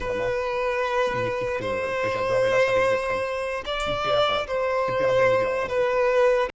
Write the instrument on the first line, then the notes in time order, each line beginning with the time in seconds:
violin
0.00 B4
1.61 C5
3.65 D5
4.47 C5
5.68 B4